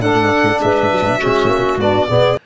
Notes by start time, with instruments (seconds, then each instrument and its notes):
0.00 tuba D4, trombone D4, clarinet A4, violin F#5
0.59 tuba G#3, clarinet B4, violin E5
0.91 tuba F#3
1.18 tuba G#3, trombone C#4, clarinet F#4
1.48 tuba A#3
1.78 tuba B3, trombone D4, violin D5
2.07 tuba B2, trombone B3, clarinet G#4